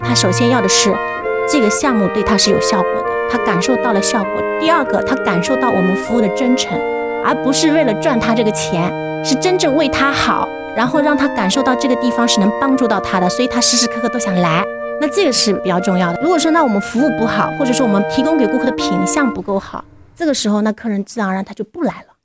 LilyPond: <<
  \new Staff \with { instrumentName = "trumpet" } { \time 4/4 \tempo 4 = 99 d''4. dis''8 f''4 dis''4~ | dis''4 d''4 dis''8 d''8 c''4 | ais'4 dis''4 f''2 | g''1~ |
g''2 a''4 ais''4~ | ais''4 d''2.~ | d''2 f''2 | g''2. f''4 | }
  \new Staff \with { instrumentName = "horn" } { \time 4/4 ais'2 c''4 ais'4 | c''4 ais'2 gis'4 | ais'8 gis'8 g'4 c''4 ais'4~ | ais'1~ |
ais'2 c''4 d''4~ | d''1~ | d''1 | dis''4 ais'2. | }
  \new Staff \with { instrumentName = "trombone" } { \time 4/4 f'2. g'4 | f'2 dis'2~ | dis'2. d'4 | dis'1~ |
dis'2. f'4~ | f'2 ais'2~ | ais'1~ | ais'4 dis'2 f'4 | }
  \new Staff \with { instrumentName = "tuba" } { \time 4/4 ais,4 ais4 a4 g4 | a4 ais8 gis8 g4 gis4 | g4 c'4 gis4 ais4 | dis1 |
dis'4 cis'4 c'4 ais4~ | ais1~ | ais1 | dis2 dis'4 d'4 | }
>>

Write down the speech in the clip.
他首先要的是这个项目对他是有效果的，他感受到了效果。第二个，他感受到我们服务的真诚，而不是为了赚他这个钱。是真正为他好，然后让他感受到这个地方是能帮助到他的，所以他时时刻刻都想来。那这个是比较重要的。如果说那我们服务不好，或者说我们提供给顾客的品相不够好，这个时候那客人自然而然他就不来了。